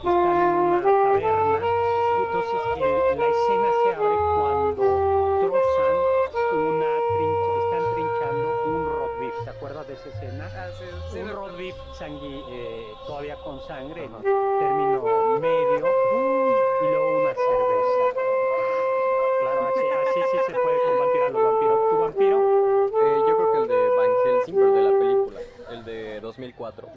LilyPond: \new Staff \with { instrumentName = "saxophone" } { \time 4/4 \tempo 4 = 76 f'4 g'8 a'8 ais'4. c''8 | ais'4 gis'4 g'4 c''4 | ais'1 | c''1~ |
c''2 g'4 a'8 b'8 | c''2 b'4 c''4~ | c''2 b'4 a'4 | g'4 a'4 b'4 g'4 | }